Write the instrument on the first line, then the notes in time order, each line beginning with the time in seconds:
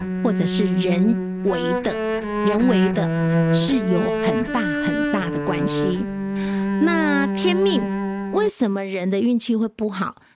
cello
0.00 F#3
1.47 B3
1.85 A3
2.22 G#3
2.61 F#3
2.94 E3
3.71 A3
4.45 D4
5.20 D3
5.95 G3